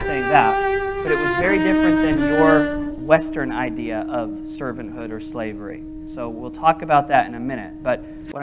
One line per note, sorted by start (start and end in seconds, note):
0.00 1.06 G4
1.06 1.43 F4
1.46 2.17 D#4
2.17 2.89 D4
2.89 8.31 D#4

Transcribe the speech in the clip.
saying that. But it was very different than your Western idea of servanthood or slavery. So we'll talk about that in a minute. But what